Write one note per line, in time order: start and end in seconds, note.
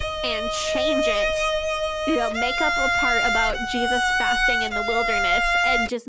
0.00 2.34 D#5
2.34 3.52 F5
3.53 4.71 F#5
4.71 5.88 F5